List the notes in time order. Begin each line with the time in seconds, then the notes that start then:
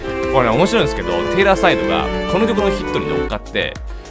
0.01 C4 E4 G4 C5
0.52 A3 A4
1.00 G#3 F4 B4 D5
1.51 A3 E4 A4 C5
1.79 G3
2.02 F#3 D4 D5
2.26 G3
2.51 G4 C5
2.79 D3 F#4 B4
3.02 C4 A4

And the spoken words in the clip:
これね、面白いんですけど、テイラーサイドがこの曲のヒットに乗っかって、